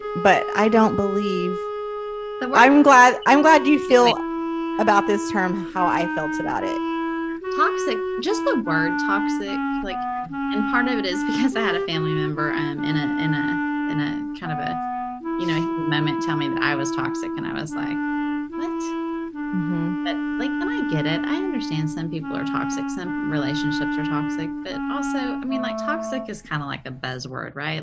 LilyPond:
\new Staff \with { instrumentName = "clarinet" } { \time 4/4 \tempo 4 = 73 gis'1 | fis'4 e'2 dis'4 | e'4 fis'4 e'8 d'4 cis'8 | b8 cis'4 d'8 g'8 fis'8 e'8 d'8~ |
d'4. b4 e'4.~ | e'4. d'4 e'4 d'8~ | d'2. cis'4 | d'2 cis'4 a4 | }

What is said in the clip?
But I don't believe I'm glad I'm glad you feel about this term how I felt about it. Toxic, just the word toxic, like and part of it is because I had a family member um in a in a in a kind of a you know moment tell me that I was toxic and I was like, What? Mm-hmm. But like, and I get it. I understand some people are toxic, some relationships are toxic, but also, I mean, like, toxic is kind of like a buzzword, right?